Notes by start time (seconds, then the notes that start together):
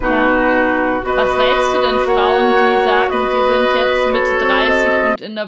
0.00 B2 D#4 F#4 B4
1.00 B3 F#4 B4 D#5
2.05 A#3 C#5 F#5
3.09 B3 B4 D#5
4.12 A4 C#5
4.40 C4
4.66 D#5